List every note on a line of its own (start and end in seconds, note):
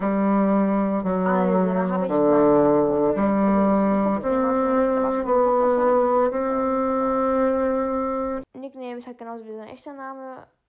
0.00 1.03 G3
1.03 2.08 F#3
2.08 3.13 D3
3.15 4.21 G3
4.22 5.25 C4
5.25 6.30 B3
6.31 8.41 C4